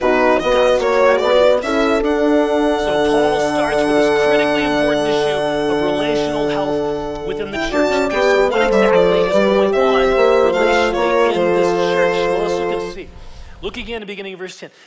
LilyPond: <<
  \new Staff \with { instrumentName = "violin" } { \time 4/4 \tempo 4 = 148 b'4 dis''4 cis''4 d''4 | e''4 fis''2.~ | fis''1~ | fis''1~ |
fis''2~ fis''8 g''8 a''4 | g''4 f''8 e''8 d''2 | e''2 f''4 cis''4 | c''1 | }
  \new Staff \with { instrumentName = "horn" } { \time 4/4 fis'4 b'4 cis''4 b'4 | a'1~ | a'1~ | a'1~ |
a'2. d''4~ | d''4 c''2 b'4 | c''2. ais'4 | a'1 | }
  \new Staff \with { instrumentName = "horn" } { \time 4/4 dis'4 fis'2. | e'4 d'2.~ | d'1~ | d'1~ |
d'2~ d'8 e'8 fis'4 | g'4 a'2 g'4~ | g'2 f'2~ | f'1 | }
  \new Staff \with { instrumentName = "bassoon" } { \time 4/4 b,4 b4 ais4 b4 | cis'4 d'2 d4~ | d1~ | d1~ |
d2. d'8 cis'8 | b4 a8 g8 f4 g4 | c'4 ais4 a4 ais4 | f1 | }
>>